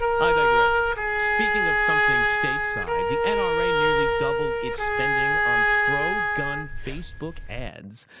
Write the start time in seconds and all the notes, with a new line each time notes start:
0.00 A#4
0.96 G#4
2.87 A#4
4.77 G#4